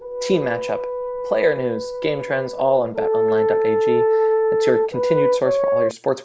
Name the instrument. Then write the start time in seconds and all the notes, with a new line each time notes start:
horn
0.00 B4
2.95 A4
4.92 B4
5.43 C#5